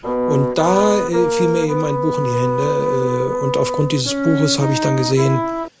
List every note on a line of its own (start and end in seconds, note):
0.03 0.55 B2
0.55 1.11 B3
1.12 1.67 A#3
1.67 4.03 B3
4.04 4.59 C#4
4.59 5.14 D#4
5.15 5.68 E4